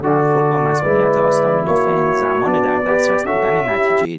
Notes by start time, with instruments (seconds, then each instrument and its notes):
0.00 tuba D3, trombone F#4, horn A4, trumpet D5
0.82 tuba G#3, trombone E4, horn B4
1.63 tuba A#3, horn F#4, trumpet C#5
2.42 tuba B3, trombone D4, trumpet D5
2.84 trombone G4, horn B4
3.24 tuba C#4, trombone F#4, horn A4, trumpet E5
3.66 trombone E4, horn G4